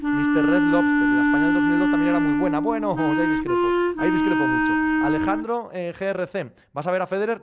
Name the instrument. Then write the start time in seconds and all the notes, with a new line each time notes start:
clarinet
0.00 D4
2.93 D#4
3.44 F4
3.94 D#4